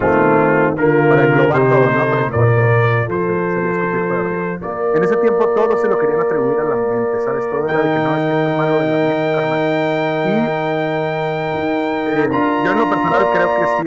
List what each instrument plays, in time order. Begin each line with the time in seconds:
0.00 tuba D#3, trombone A3, horn C4, trumpet F4
0.76 tuba D3, trombone A#3, horn F4, trumpet A#4
1.51 tuba C3, trombone D#4, horn G4, trumpet C5
1.91 horn A4
2.29 tuba A#2, trombone F4, horn A#4, trumpet D5
3.05 tuba F3, horn A4, trumpet C5
4.61 tuba A#3, horn A#4, trumpet D5
7.67 tuba D#3, trombone D#4, trumpet G5
11.53 tuba D#4
12.30 tuba D4, trombone F4, trumpet A#5
13.09 tuba A#3, horn D5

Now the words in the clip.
Ajá. así, para englobar todo, ¿no? Para englobar todo, porque pues sería escupir para arriba. En ese tiempo todo se lo querían atribuir a la mente, ¿sabes? Todo era de que no, es que esto es malo de la mente, carnal. Y eh, yo en lo personal creo que sí